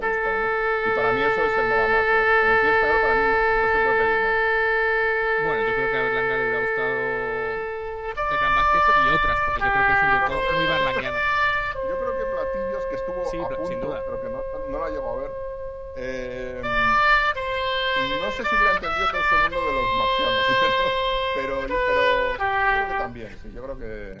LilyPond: \new Staff \with { instrumentName = "oboe" } { \time 4/4 \tempo 4 = 83 a'1~ | a'1~ | a'2.~ a'16 d''8.~ | d''4~ d''16 g'4 c''4 d''8.~ |
d''16 c''2.~ c''8.~ | c''2. d''4 | c''4. d''8 e''8 d''8 c''4~ | c''2 b'4 g'4 | }